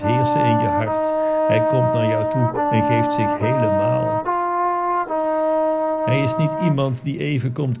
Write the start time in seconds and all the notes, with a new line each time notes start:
0.00 D4
0.85 D#4
2.55 D4
3.41 D#4
4.24 F4
5.07 D#4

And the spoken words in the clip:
heersen in je hart hij komt naar jou toe en geeft zich helemaal. Hij is niet iemand die even komt